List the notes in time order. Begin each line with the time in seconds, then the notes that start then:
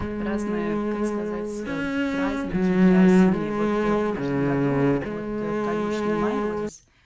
0.00 G#3
1.66 C#4
2.53 F#3
3.33 G#3
4.17 C#3
5.04 G#3